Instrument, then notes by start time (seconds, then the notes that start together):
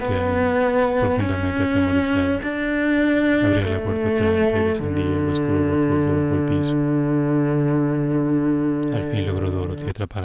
cello
0.00 B3
1.20 C#4
2.42 D4
3.63 A3
4.79 D3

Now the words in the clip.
tía Em, profundamente atemorizada, abría la puerta trampa y descendía al oscuro refugio bajo el piso. Al fin logró Dorothy atrapar